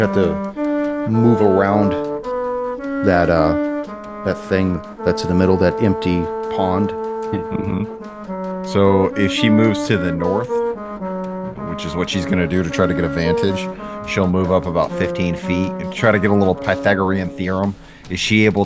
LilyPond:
\new Staff \with { instrumentName = "bassoon" } { \time 4/4 \tempo 4 = 109 g4 d'4 a4 d4 | b4 cis'4 d'4 gis4~ | gis4 a2.~ | a2~ a8 gis8 fis4 |
b8 cis'8 d'4 cis'8 b8 ais8 gis8 | fis4 gis4 cis4 cis'4 | ais8 fis8 gis4 cis4 f4 | fis4 gis4 cis2 | }